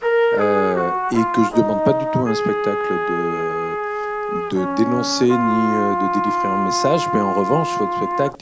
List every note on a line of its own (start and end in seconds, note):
0.01 0.39 A#4
0.39 0.76 G#4
0.76 1.14 F#4
1.15 1.52 F4
1.52 2.25 D#4
2.25 4.53 G#4
4.54 5.28 C#4
5.28 8.32 F4